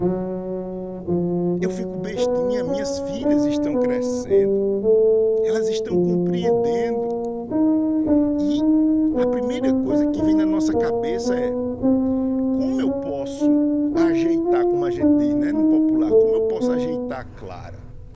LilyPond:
\new Staff \with { instrumentName = "tuba" } { \time 4/4 \tempo 4 = 112 fis2 f4 fis4 | b4 cis'4 d'4 b4 | g4 a2 f4 | ais2 dis'4 d'4 |
dis'4 b4 c'8 d'8 dis'4 | ais4 b4 c'2 | cis'4 d'4 e'4 f'4 | d'4 dis'4 a4 b4 | }